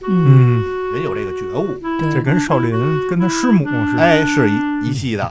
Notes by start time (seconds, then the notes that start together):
0.01 F#4
1.81 E4
2.24 D4
2.47 E4
2.70 F#4
3.16 E4
3.62 D4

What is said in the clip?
嗯，嗯，”人有这个觉悟，对，这跟少林跟他师母是，哎，是一一系的。